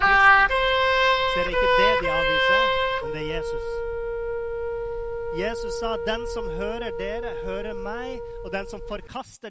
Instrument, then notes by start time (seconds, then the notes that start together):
oboe
0.00 G4
0.49 C5
1.52 B4
2.03 C5
3.01 A#4